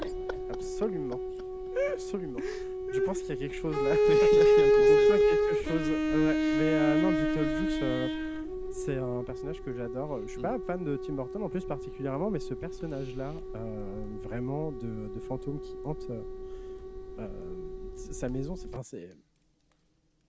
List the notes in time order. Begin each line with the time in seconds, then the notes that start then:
0.00 F#4
3.72 G#4
5.65 D#4
8.44 F#4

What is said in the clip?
Absolument. Absolument. Je pense qu'il y a quelque chose là. Il y a- il y a un On concept. sent quelque chose. Ouais. Mais euh, non, Beetlejuice, euh, c'est un personnage que j'adore. Je suis Mm. pas fan de Tim Burton en plus particulièrement, mais ce personnage-là, euh, vraiment de, de fantôme qui hante euh, euh, sa maison, c'est enfin,